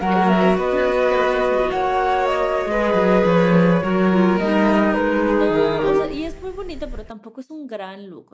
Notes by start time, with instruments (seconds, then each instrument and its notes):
0.00 cello F#3, clarinet F#4, violin A#4, flute F#5
0.28 flute E5
0.57 cello B3, violin B4, flute D#5
1.70 cello A#3, violin C#5, flute F#5
2.26 flute D#5
2.66 cello G#3, violin B4
2.74 clarinet G#4
2.94 cello F#3
3.25 cello F3, flute C#5
3.81 cello F#3, clarinet F#4, violin A#4
4.10 clarinet F4
4.38 cello G3, clarinet D#4, flute D#5
4.94 cello G#3, flute B4
5.27 violin G#4
5.50 cello D#3, flute A#4
5.81 violin G4